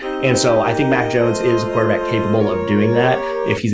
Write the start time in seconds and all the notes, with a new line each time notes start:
0.00 C4 D#4 G4 D#5
0.62 A#3
1.17 A3 F4 C5
2.39 A#3 A#4 C#5
3.00 G4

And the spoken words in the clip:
And so I think Mac Jones is a quarterback capable of doing that if he's